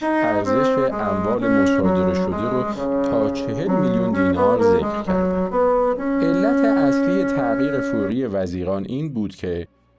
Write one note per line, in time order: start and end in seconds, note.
0.01 0.44 D#4
0.44 0.90 C4
0.90 1.36 G#3
1.40 1.82 C#4
1.82 2.28 F#3
2.30 2.75 G#3
2.75 3.66 C#3
3.66 4.11 F#3
4.11 4.34 C#4
4.35 4.58 B3
4.58 4.80 A#3
4.80 5.03 G#3
5.06 5.50 F#3
5.50 5.96 B3
5.96 8.12 C#4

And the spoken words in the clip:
ارزش اموال مصادره شده رو تا چهل میلیون دینار ذکر کردند. علت اصلی تغییر فوری وزیران این بود که